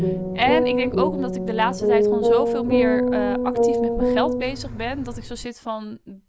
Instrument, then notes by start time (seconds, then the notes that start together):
tuba
0.00 F#3
0.46 B3
0.93 F#3
1.80 G#3
2.21 A#3
2.69 B3
3.55 A#3
3.99 B3